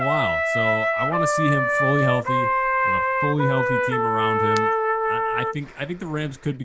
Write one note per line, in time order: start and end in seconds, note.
0.00 1.11 E5
1.12 2.23 D5
2.25 3.36 C5
3.38 3.90 B4
3.90 5.57 A4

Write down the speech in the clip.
while. So I want to see him fully healthy with a fully healthy team around him. I think I think the Rams could be